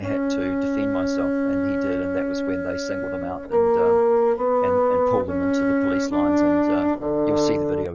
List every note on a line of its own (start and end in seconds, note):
0.00 3.48 C#4
3.50 4.37 A#3
4.37 5.24 B3
5.26 6.10 C#4
6.10 6.97 D4
7.00 7.86 D3